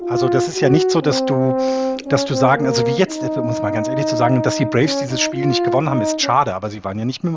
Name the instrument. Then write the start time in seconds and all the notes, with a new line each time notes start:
horn
0.00 F4
0.52 F#4
0.99 C4
2.03 C#4
2.30 C4
2.51 A#3
3.05 D#4
4.81 C#4
5.09 D#4
5.32 F4
5.83 D#4
6.21 C#4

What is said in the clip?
Also das ist ja nicht so, dass du, dass du sagen, also wie jetzt, um es mal ganz ehrlich zu sagen, dass die Braves dieses Spiel nicht gewonnen haben, ist schade, aber sie waren ja nicht mit dem